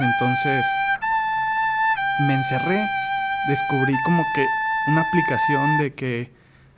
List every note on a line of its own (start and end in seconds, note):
0.00 0.97 G5
1.01 1.96 A5
1.96 3.90 G5
3.92 5.83 A5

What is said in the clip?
Entonces, me encerré. Descubrí como que una aplicación de que